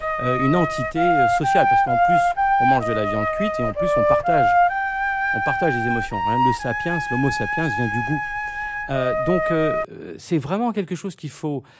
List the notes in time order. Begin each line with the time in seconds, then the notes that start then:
0.00 D#5
0.94 F5
1.42 G5
1.86 F5
2.36 G5
2.79 D#5
3.75 D5
4.23 F5
4.68 G5
6.11 A#5
6.58 G#5
8.91 D#5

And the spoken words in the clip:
euh, une entité euh, sociale, parce qu'en plus on mange de la viande cuite et en plus on partage, on partage les émotions. Hein, le sapiens, l'homo sapiens vient du goût. Euh, donc euh, c'est vraiment quelque chose qu'il faut